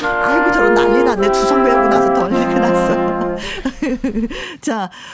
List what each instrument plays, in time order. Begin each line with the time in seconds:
0.00 clarinet D4, bassoon D4, oboe F4, flute A#4
0.56 bassoon A#3, clarinet F4, flute G#4
1.15 clarinet C4, bassoon C4, oboe E4, flute G4
1.70 clarinet A#3
2.28 bassoon F3, clarinet G#3, oboe C4, flute F4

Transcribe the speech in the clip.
아이고 저런 난리 났네. 두성 배우고 나서 더 난리가 났어. 자,